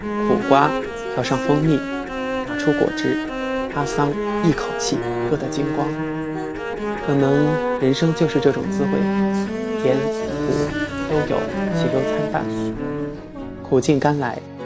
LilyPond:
\new Staff \with { instrumentName = "cello" } { \time 4/4 \tempo 4 = 146 gis4 cis'8 c'8 ais4 c'4 | cis'4 c'4 d'4 dis'4 | c'4 ais4 gis4 ais4 | ais,4 dis2. |
ais8 gis8 ais8 b4. ais4~ | ais4 g2 a4~ | a4 d4 d'8 cis'8 b8 a8 | g8 e8 a4 a,4 d4 | }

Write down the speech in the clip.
苦瓜，调上蜂蜜，打出果汁。阿桑一口气喝得精光。可能人生就是这种滋味，甜苦都有，喜忧参半。苦尽甘来，